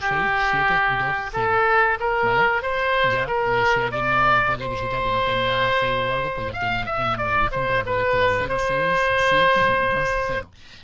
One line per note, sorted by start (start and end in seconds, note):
0.00 1.30 G4
1.33 1.98 A4
1.99 2.62 A#4
2.62 3.27 C5
3.27 3.91 A#4
3.91 4.56 D5
4.59 6.53 C5
6.53 6.85 F5
6.85 7.17 E5
7.17 7.50 D5
7.51 7.83 C5
7.86 8.48 B4
8.48 10.43 C5